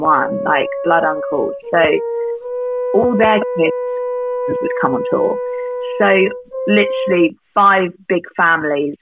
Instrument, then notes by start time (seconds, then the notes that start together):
horn
0.00 C#5
1.63 A#4
2.40 B4
6.51 C5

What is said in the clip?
one, like blood uncles. So all their kids would come on tour. So literally five big families.